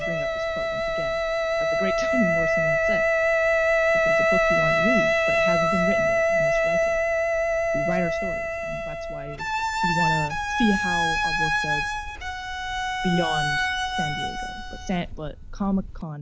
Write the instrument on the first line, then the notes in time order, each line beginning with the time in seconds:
violin
0.00 E5
9.38 A5
10.30 G#5
12.20 F#5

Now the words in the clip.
bring up this quote once again, as the great Toni Morrison once said: "If there's a book you want to read, but it hasn't been written yet, you must write it." We write our stories, and that's why we want to see how our work does beyond San Diego. But San, but Comic Con